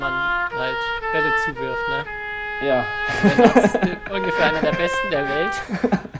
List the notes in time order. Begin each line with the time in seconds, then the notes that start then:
0.00 F4
0.50 A#4
1.01 A4
1.55 A#4
2.04 G#4
4.12 A#4
4.63 C5
5.13 G4